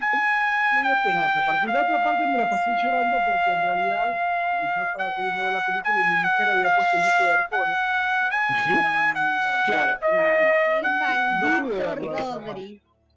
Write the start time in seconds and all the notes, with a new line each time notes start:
0.00 G#5
0.83 G5
1.67 F5
4.98 F#5
5.83 G#5
6.24 F#5
6.64 F5
7.51 F#5
8.30 G#5
9.14 F#5
10.01 D#5
10.83 F#5